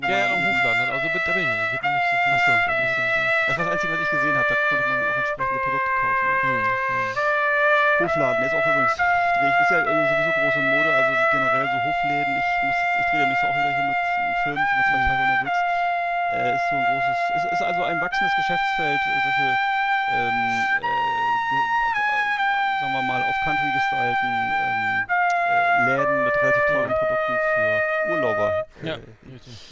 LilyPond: \new Staff \with { instrumentName = "trumpet" } { \time 4/4 \tempo 4 = 67 f''4 e''4 f''4 e''4 | d''2 c''2 | d''4 e''4 f''4 e''4~ | e''4 f''2.~ |
f''16 g''4 f''2~ f''8.~ | f''16 g''2. ais''8.~ | ais''8 gis''8 g''2. | f''4 d''4 dis''2 | }